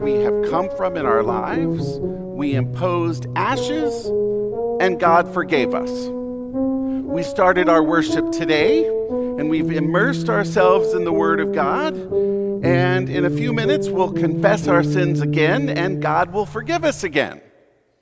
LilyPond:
\new Staff \with { instrumentName = "tuba" } { \time 4/4 \tempo 4 = 119 gis4 cis'4 gis8 fis8 e8 cis8 | fis4 b,2 b8 ais8 | gis4 ais4 fis4 b4~ | b4 c'4 cis'4 dis'4 |
e'4 a4 b4 e4~ | e4 a4 g4 fis4 | g4 c4 d4 g4 | e4 d2. | }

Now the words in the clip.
we have come from in our lives. We imposed ashes and God forgave us. We started our worship today, and we've immersed ourselves in the Word of God. And in a few minutes, we'll confess our sins again, and God will forgive us again.